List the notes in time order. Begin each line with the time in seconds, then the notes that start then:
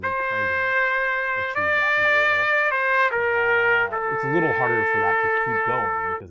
0.02 C5
1.54 D5
2.71 C5
3.11 A#4
3.91 A4